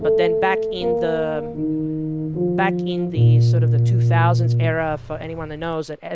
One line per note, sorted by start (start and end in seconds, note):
0.00 0.79 A3
0.80 1.54 A#3
1.54 2.33 D#3
2.34 3.13 F3
3.15 4.73 A#2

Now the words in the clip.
But then back in the back in the sort of the 2000s era, for anyone that knows that